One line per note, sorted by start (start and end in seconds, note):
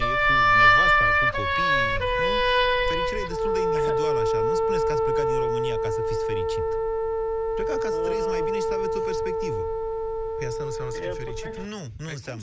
0.00 1.33 D5
1.33 2.00 C#5
2.00 3.29 B4
3.29 11.62 A4